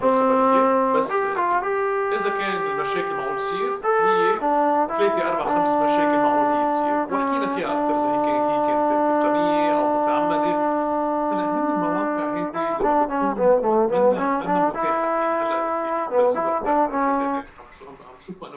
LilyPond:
\new Staff \with { instrumentName = "trombone" } { \time 4/4 \tempo 4 = 110 c'2 g'8 f'8 g'4~ | g'2. a'4 | d'4 e'4 d'2~ | d'4 cis'4 d'2~ |
d'1~ | d'2. e'8 d'8 | cis'8 b8 a8 b8 cis'8 d'8 e'4~ | e'4. b8 e'8 d'8 cis'4 | }